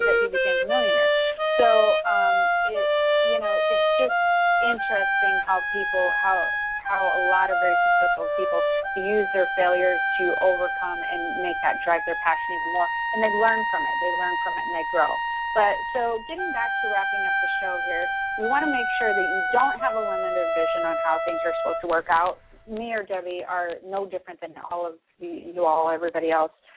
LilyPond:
\new Staff \with { instrumentName = "clarinet" } { \time 4/4 \tempo 4 = 88 ais'8 c''8 d''4 dis''4 f''4 | d''4 dis''4 f''4 g''4 | gis''2 g''4 f''4 | d''4 g''2.~ |
g''4. gis''8 ais''2~ | ais''1 | g''2. fis''4~ | fis''4 e''2. | }